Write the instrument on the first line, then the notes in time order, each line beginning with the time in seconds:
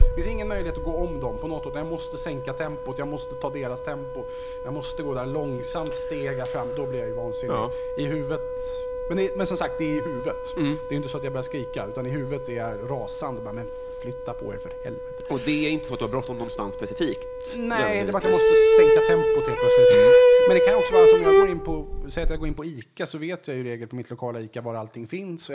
violin
0.00 B4
18.22 A4
19.56 B4
20.90 A4
21.23 G4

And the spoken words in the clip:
Det finns ingen möjlighet att gå om dem på något sätt. Jag måste sänka tempot, jag måste ta deras tempo. Jag måste gå där långsamt, stega fram. Då blir jag ju vansinnig. Ja. I huvudet... Men, det, men som sagt, det är i huvudet. Det är inte så att jag börjar skrika, utan i huvudet är jag rasande. Bara, men flytta på er för helvete. Och det är inte så att du har bråttom någonstans specifikt? Nej, det är bara att jag måste sänka tempot helt plötsligt. Men det kan också vara som jag går in på, säg att jag går in på ICA så vet jag ju regel på mitt lokala ICA var allting finns och